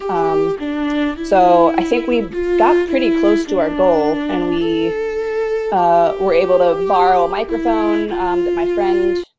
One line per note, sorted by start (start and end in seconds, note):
0.00 0.57 G4
0.59 1.16 D4
1.16 2.31 E4
2.32 2.87 F4
2.87 3.45 E4
3.46 4.60 D4
4.60 5.75 A4
5.76 7.48 G4
7.48 8.06 E4
8.09 9.24 F4